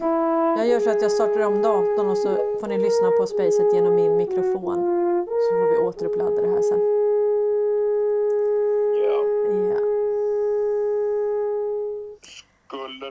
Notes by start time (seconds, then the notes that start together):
0.00 E4
0.67 G#4
2.66 A#4
3.29 G#4
4.27 F#4
4.62 F4
5.26 A#4
5.96 G#4